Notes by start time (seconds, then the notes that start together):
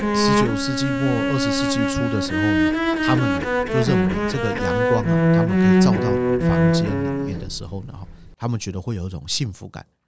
0.00 G#3
0.46 C#4
2.29 D#4
2.74 E4
2.97 D#4
3.18 C#4
3.44 B3
3.67 A3
3.86 F#3
4.13 G#3
4.33 A#3
4.58 B3
5.04 E3
5.47 F#3
5.97 B2
6.39 E3
6.87 C#3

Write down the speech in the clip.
十九世纪末二十世纪初的时候呢，他们啊。就认为啊，这个阳光啊，他们可以照到房间里面的时候呢，哈，他们觉得会有一种幸福感，